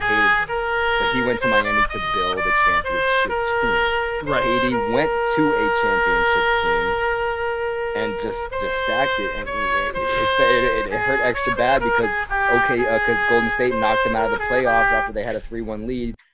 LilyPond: \new Staff \with { instrumentName = "oboe" } { \time 4/4 \tempo 4 = 127 gis'4 ais'2 c''8 d''8 | dis''4 d''4 c''4 ais'4~ | ais'4 c''4 ais'2~ | ais'1~ |
ais'2 c''2 | cis''4 c''2 gis'4 | cis''8 c''8 ais'8 gis'8 g'4 gis'4~ | gis'4 c''4 ais'8 gis'8 g'4 | }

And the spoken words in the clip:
hated him, but he went to Miami to build a championship team. Right. KD went to a championship team and just just stacked it, and it, it, it, it hurt extra bad because okay, because uh, Golden State knocked them out of the playoffs after they had a three one lead